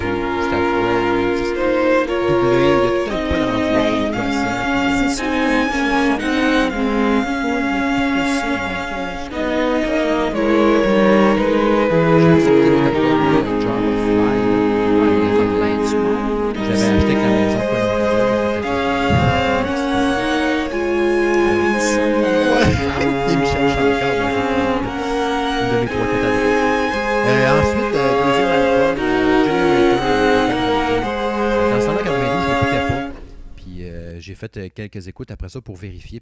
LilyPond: <<
  \new Staff \with { instrumentName = "violin" } { \time 4/4 \tempo 4 = 58 ais'4. c''8 cis''4 dis''4 | f''4 gis''4 fis''8 f''4.~ | f''4 dis''4 cis''4 b'4 | ais'4 gis'2. |
dis''2 f''4 fis''4 | gis''4. fis''8 f''2 | fis''4 gis''2 f''4 | fis''2. f''4 | }
  \new Staff \with { instrumentName = "violin" } { \time 4/4 f'2 ais'4 gis'4~ | gis'1~ | gis'2 ais'4. gis'8~ | gis'8 g'8 dis'2. |
ais'4 c''4 cis''2~ | cis''4 c''4 gis'2 | ais'4 gis'4 c''4 cis''8 c''8 | ais'4 gis'8 ais'8 c''4 cis''4 | }
  \new Staff \with { instrumentName = "viola" } { \time 4/4 cis'4. dis'8 f'4 dis'4 | cis'4 dis'8 cis'8 dis'8 c'8 cis'4~ | cis'4 dis'4 e'8 dis'4 e'8~ | e'8 dis'16 cis'16 c'2. |
dis'4 gis'2 cis'8 dis'8 | f'4 dis'4 cis'2~ | cis'4 dis'4 gis'2 | fis'8 f'8 dis'4 gis'2 | }
  \new Staff \with { instrumentName = "cello" } { \time 4/4 ais2. c'4 | cis'4 c'8 ais8 c'8 gis8 cis'4~ | cis'4 b8 ais8 gis8 g8 gis8 e8 | cis8 dis8 gis,2 gis4 |
g4 gis4 cis'8 c'8 ais4 | gis2 cis4 cis'8 c'8 | ais4 c'4 gis4 cis'4 | dis'8 cis'8 c'8 ais8 gis4 cis'4 | }
>>